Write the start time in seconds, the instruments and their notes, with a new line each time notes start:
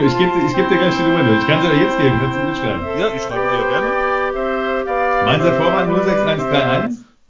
0.00 clarinet F4, bassoon F4, oboe C5, flute A5
0.52 bassoon C4, clarinet E4, flute G5
2.81 clarinet A4, flute E5
3.29 bassoon B3, clarinet G4, oboe D5, flute G5
3.59 oboe C5
3.81 oboe D5
4.33 bassoon C4, oboe C5, flute E5
4.84 bassoon B3, oboe D5, flute F5
5.37 bassoon C4, oboe C5, flute E5
5.85 bassoon G3, oboe B4, flute D5
6.36 bassoon C4, oboe C5, flute E5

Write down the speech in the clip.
Ich gebe dir, ich geb dir gleich die Nummer durch. Ich kann sie aber jetzt geben. Kannst du mitschreiben. Ja, ich schreibe euch ja gerne. Mainzer Vorwand 06131